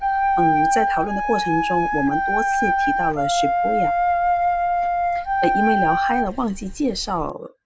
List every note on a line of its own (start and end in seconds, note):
0.00 1.04 G5
1.04 2.09 G#5
2.09 3.14 G5
3.15 5.24 F5
5.24 6.29 G5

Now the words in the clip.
嗯，在讨论的过程中，我们多次提到了雪碧亚。呃，因为聊嗨了，忘记介绍